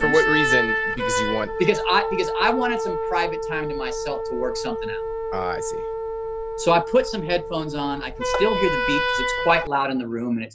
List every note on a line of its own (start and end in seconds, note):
0.00 0.96 A4
0.98 1.46 B4
1.46 8.20 A4
8.20 9.65 B4